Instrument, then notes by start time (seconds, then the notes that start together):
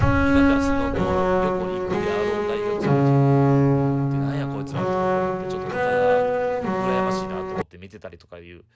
double bass
0.00 C#4
0.97 F#3
1.93 G#3
2.85 C#3
4.76 F#3
5.71 B3
6.65 F#3